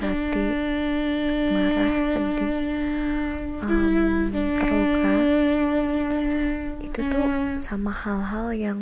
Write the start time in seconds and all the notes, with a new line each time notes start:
0.00 D4
3.67 E4
4.32 D4
6.97 C#4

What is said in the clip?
hati marah sedih um, terluka. Itu tuh sama hal-hal yang